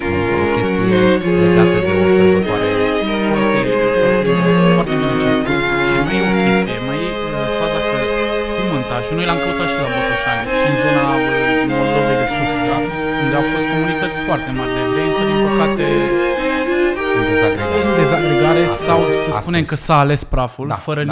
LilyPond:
<<
  \new Staff \with { instrumentName = "violin" } { \time 4/4 \tempo 4 = 99 ais'4. c''8 cis''2 | dis''4. cis''8 c''4 cis''4 | dis''4 f''4 fis''8 f''8 dis''4~ | dis''2.~ dis''16 f''8.~ |
f''16 g''4 gis''4 g''4 f''8.~ | f''4~ f''16 g''2~ g''8. | ais''2 gis''2 | g''4 f''2 dis''4 | }
  \new Staff \with { instrumentName = "violin" } { \time 4/4 f'4 fis'4 gis'4 ais'4 | gis'4 ais'4 gis'2 | fis'4 f'4 ais'4 c''4~ | c''2.~ c''16 cis''8.~ |
cis''4~ cis''16 c''4 ais'4 c''8.~ | c''16 ais'2.~ ais'8. | dis''4. cis''8 c''2 | ais'4 c''4 d''4 ais'4 | }
  \new Staff \with { instrumentName = "viola" } { \time 4/4 cis'4. dis'8 f'4 fis'4 | dis'2. gis8 ais8 | c'4 cis'2 gis'4~ | gis'1~ |
gis'16 ais'4 dis'2~ dis'8.~ | dis'16 d'4 dis'2~ dis'8. | g'2 f'4 dis'8 f'8 | g'8 ais'8 gis'8 g'8 f'4 g'4 | }
  \new Staff \with { instrumentName = "cello" } { \time 4/4 ais8 gis8 fis4 f4 fis4 | c'4 g4 gis8 fis8 f4 | dis4 cis4 fis4 gis4~ | gis2.~ gis16 cis'8.~ |
cis'16 c'8 ais8 c'8 d'8 dis'4 gis8.~ | gis16 ais4 dis2~ dis8. | dis'4 g4 gis8 ais8 c'8 d'8 | dis'4 gis4 ais4 dis4 | }
>>